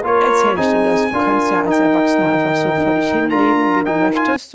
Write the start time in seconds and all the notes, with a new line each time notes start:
0.00 A#3 F4 A#4 C#5
0.56 C4 D#4 G#4 G#5
1.12 D4 F4 A#4
1.65 D#4 G5
2.21 D#3
2.77 D#4
3.29 D4 F4 A#5
3.85 D#4 G5
4.14 F4 G#5